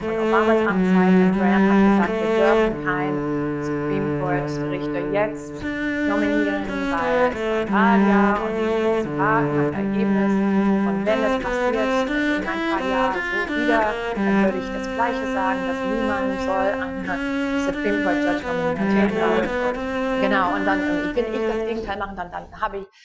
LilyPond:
\new Staff \with { instrumentName = "cello" } { \time 4/4 \tempo 4 = 88 a4 fis4 g4 a4 | d1~ | d16 d'4. cis'8 b8 a8 g8.~ | g16 a4 d4 g4.~ g16~ |
g16 c'8 b8 c'8 d'8 e'8 c'8 f'8 d'16~ | d'16 ais8 g8 c'2~ c'8.~ | c'4 cis'4 d'4 b8 g8 | a8 b8 c'4 d'4 a4 | }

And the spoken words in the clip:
von Obamas Amtszeit und Graham hat gesagt, wir dürfen kein Supreme Court Richter jetzt nominieren, weil es ist ein Wahljahr und die, wir müssen warten auf das Ergebnis. Und wenn es passiert äh, in ein paar Jahren so wieder, dann würde ich das Gleiche sagen, dass niemand soll eine Supreme Court Judge nominieren Take in ein Wahl. Genau, und dann, und wenn ich das Gegenteil mache, dann, dann habe ich,